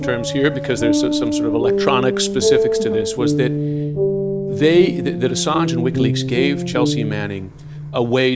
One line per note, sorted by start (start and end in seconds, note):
0.00 0.79 C#4
0.80 1.59 D4
1.59 2.38 G3
2.40 3.17 A3
3.17 3.95 D3
3.95 4.74 G3
4.75 5.52 F3
5.52 5.91 E3
5.94 6.33 C3
6.33 6.72 F3
6.72 7.12 D3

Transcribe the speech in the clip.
terms here because there's some sort of electronic specifics to mm-hmm. this, was that they that Assange and WikiLeaks gave Chelsea Manning a way